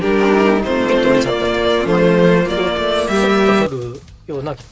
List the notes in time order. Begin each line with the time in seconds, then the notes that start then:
0.00 G3 D4 G4 A#4
0.64 A3 C4 F4 C5
1.24 A#3 D5
1.85 F3 A3 C5
2.43 A#3 D5
2.77 A3
3.07 G3 G4 E5